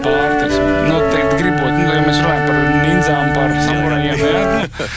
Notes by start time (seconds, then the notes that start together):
0.00 A3 D4 F#4 F#5
0.48 G3 B4 E5
0.93 A3 C#4
0.99 A4
1.39 D3 D4 F#5
4.16 A3 C#4 E5
4.40 G4